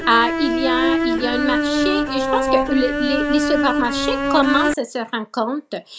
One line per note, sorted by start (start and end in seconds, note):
0.00 1.19 E4
1.20 2.07 D4
2.07 2.66 C4
2.66 3.85 D4
3.85 4.44 C#4
4.44 4.74 D4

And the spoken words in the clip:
Il, y a, il y a un marché et je pense que les, les, supermarchés commencent à se rendre compte